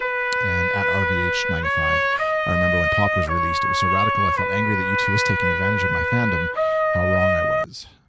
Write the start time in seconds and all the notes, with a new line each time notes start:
0.00 B4
1.63 C#5
2.18 D#5
3.27 C#5
4.36 B4
6.55 D#5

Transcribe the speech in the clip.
And at RVH 95, I remember when Pop was released, it was so radical, I felt angry that U2 was taking advantage of my fandom. How wrong I was.